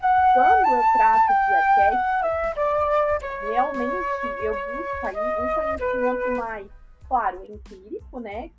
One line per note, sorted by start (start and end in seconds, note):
0.00 0.64 F#5
0.64 1.27 A5
1.27 1.91 G5
1.91 2.22 F#5
2.22 2.54 E5
2.56 3.20 D5
3.21 5.13 C#5
5.13 5.77 D#5
5.79 6.44 B4